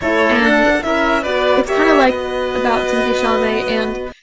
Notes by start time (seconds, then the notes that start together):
0.00 A3 E4 A4 C#5
0.39 D4 F#5
0.45 D4
0.81 C#4 E4 A#4 E5
1.22 B3 F#4 B4 D5
1.64 A#3 G4 C#5 E5
2.05 B3 F#4 B4 D#5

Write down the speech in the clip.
And it's kind of like about timothée chalamet and